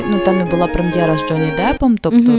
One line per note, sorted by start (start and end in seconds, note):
0.00 0.45 C#4
0.00 0.44 F4
0.00 0.66 G#4
0.00 0.44 C#5
0.45 0.67 C4
0.45 1.34 D#4
0.45 1.34 G#5
0.66 0.89 A#3
0.66 0.88 A#4
0.90 1.33 G#3
0.90 1.32 C5
1.32 1.55 A#3
1.32 1.57 C#4
1.32 1.76 A#4
1.32 1.77 G5
1.56 1.77 C4
1.56 1.77 D#4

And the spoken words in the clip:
Mm-hmm. Ну там і була прем'єра з Джонні Депом, тобто mm-hmm.